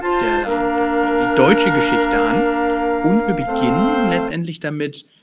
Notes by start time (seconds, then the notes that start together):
0.00 F4 C5 A5
0.44 A#3 D4 A#4 F5
3.46 A3 C4 C5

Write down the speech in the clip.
der, der die deutsche Geschichte an und wir beginnen letztendlich damit